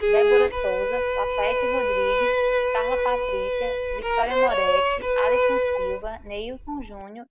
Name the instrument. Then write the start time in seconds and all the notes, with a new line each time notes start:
violin
0.00 G#4
0.51 B4
4.01 A#4
4.29 C5
4.50 C#5
5.01 B4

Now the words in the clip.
Débora Souza, Lafayette Rodrigues, Carla Patrícia, Victoria Moretti, Alisson Silva, Neilton Júnior